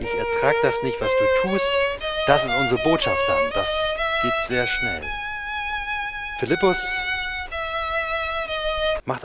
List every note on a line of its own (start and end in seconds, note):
0.02 1.00 A#4
1.00 1.47 C5
1.47 1.97 C#5
2.00 2.47 D#5
2.47 2.72 F5
2.75 3.00 D#5
3.01 3.50 C#5
3.50 3.97 D#5
3.97 4.47 E5
4.50 5.00 F#5
5.02 6.47 G#5
6.47 7.47 F#5
7.51 8.47 E5
8.47 8.97 D#5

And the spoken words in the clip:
ich ertrage das nicht, was du tust. Das ist unsere Botschaft dann. Das geht sehr schnell. Philippus macht